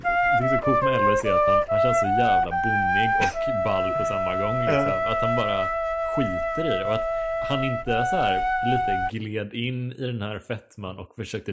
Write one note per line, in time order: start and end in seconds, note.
0.03 0.41 F5
0.41 0.61 E5
0.62 0.81 D5
0.81 1.22 C5
1.24 1.65 D5
1.68 2.04 E5
2.04 2.45 F#5
2.49 3.32 G5
3.33 7.85 E5
7.85 9.09 F#5